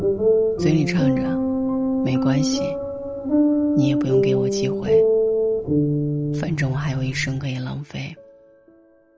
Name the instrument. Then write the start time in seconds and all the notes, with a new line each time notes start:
tuba
0.00 G3
0.17 A3
0.58 F3
0.98 C4
2.52 C#4
3.29 D4
4.07 G3
4.86 A3
5.67 D3